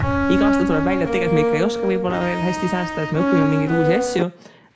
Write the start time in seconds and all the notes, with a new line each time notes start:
0.00 C#4
1.05 A#3
2.11 D#4
3.14 C#4
3.67 B3